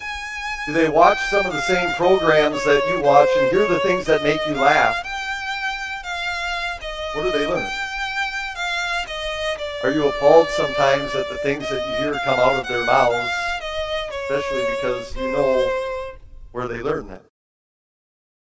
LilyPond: \new Staff \with { instrumentName = "violin" } { \time 4/4 \tempo 4 = 119 gis''2 g''4 f''4 | dis''4 cis''4 c''4 cis''4 | dis''4 f''4 g''2 | f''4. dis''4. g''4~ |
g''4 f''4 dis''4 d''4~ | d''2. dis''4 | f''4 fis''4 f''4 dis''4 | cis''2 c''2 | }